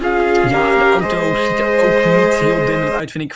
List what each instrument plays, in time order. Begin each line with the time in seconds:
0.00 cello C#4, viola F4, violin G#4, trumpet F5
0.52 viola G4, violin A#4
1.00 cello G#3, viola G#4, violin C5, trumpet D#5